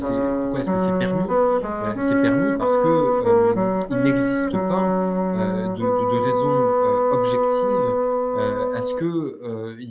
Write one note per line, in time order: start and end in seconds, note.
0.00 0.65 C#3
0.65 1.27 F#3
1.27 1.59 B3
1.62 1.94 G#3
1.94 2.59 C#4
2.59 3.23 B3
3.23 3.54 A#3
3.54 3.87 F#3
3.89 4.52 C#4
4.52 5.79 F#3
5.79 9.01 B3